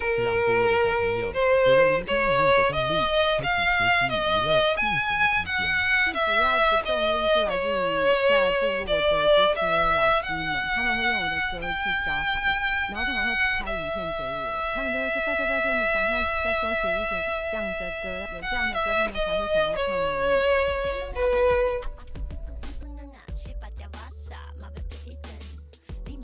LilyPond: \new Staff \with { instrumentName = "violin" } { \time 4/4 \tempo 4 = 88 ais'2 c''4 cis''4 | dis''4 f''4 dis''4 gis''4 | fis''4 e''4 dis''4 cis''4~ | cis''4 d''4 e''4 fis''4~ |
fis''4 g''2 fis''4 | e''1~ | e''2. fis''8 e''8 | dis''4 cis''2 b'4 | }